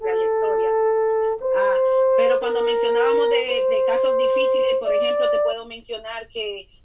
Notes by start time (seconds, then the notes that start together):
0.00 A4
1.41 C5
2.41 A#4
3.47 C5
4.85 D5